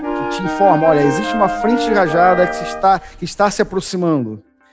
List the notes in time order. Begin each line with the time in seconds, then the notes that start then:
0.00 D4 F4 A#4 G#5
0.39 D#4 G5
0.62 D4
0.79 C4 C5
1.01 A#3
1.22 G#3 F5
1.60 A#3 D4 A#4
1.85 G#4
2.02 D#3 A#3 G4 D#5